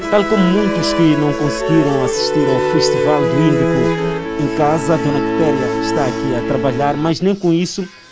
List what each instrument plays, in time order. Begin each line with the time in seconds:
0.00 cello G#3, viola E4, violin B4 E5
0.55 violin D5
1.04 cello A3, violin C#5
1.58 viola F#4, violin A4
1.87 viola G4
2.13 cello D3, viola F#4, violin B4
3.17 cello E3, viola E4, violin G#4
3.96 viola C#4, violin A4
4.22 cello A2, violin E4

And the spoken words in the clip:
Tal como muitos que não conseguiram assistir ao Festival do Índico em casa, a Dona Quitéria está aqui a trabalhar, mas nem com isso